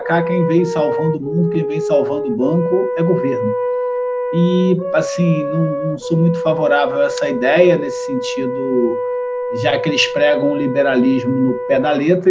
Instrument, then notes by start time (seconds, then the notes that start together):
horn
0.00 B4
0.57 A#4
1.22 G#4
2.39 B4
4.78 C#5
6.01 B4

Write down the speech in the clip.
cá, quem vem salvando o mundo, quem vem salvando o banco é governo. E, assim, não, não sou muito favorável a essa ideia nesse sentido, já que eles pregam o liberalismo no pé da letra,